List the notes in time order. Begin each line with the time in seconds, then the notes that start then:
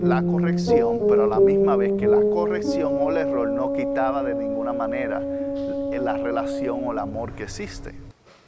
0.00 F3
0.67 A#3
0.99 G#3
1.34 G3
2.00 G#3
2.63 C#4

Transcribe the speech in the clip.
la corrección, pero a la misma vez que la corrección o el error no quitaba de ninguna manera la relación o el amor que existe.